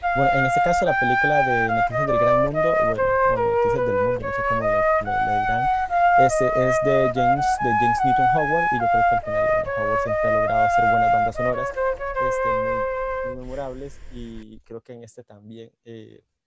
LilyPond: \new Staff \with { instrumentName = "flute" } { \time 4/4 \tempo 4 = 143 f''2 g''2 | f''8 dis''8 d''4 dis''4 c''4 | ais'4 b'4 cis''4 dis''4 | fis''2 f''4 dis''4~ |
dis''4 f''8 fis''8 gis''4 fis''4 | gis''4 f''4 dis''4 cis''4 | dis''4 f''2 dis''8 cis''8 | c''8 cis''8 c''2. | }